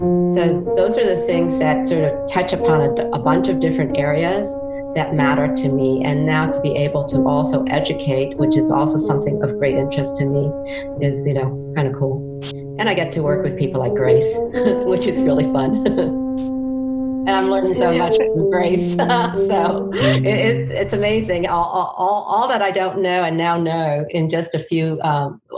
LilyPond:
\new Staff \with { instrumentName = "tuba" } { \time 4/4 \tempo 4 = 93 f4 ais4 c'4 cis'4 | ais4 c'4 cis'2 | c'2 cis'4 c'4 | cis'4 dis'4 gis4 cis'4~ |
cis'4 cis2.~ | cis8 fis4 gis16 a8 ais16 b4 c'8~ | c'2.~ c'8 b8 | a8 g8 f4 g4 c4 | }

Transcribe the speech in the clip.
So, those are the things that sort of touch upon a, a bunch of different areas that matter to me. And now to be able to also educate, which is also something of great interest to me, is, you know, kind of cool. And I get to work with people like Grace, which is really fun. and I'm learning so much from Grace. so it's it's amazing. All, all, all that I don't know and now know in just a few um,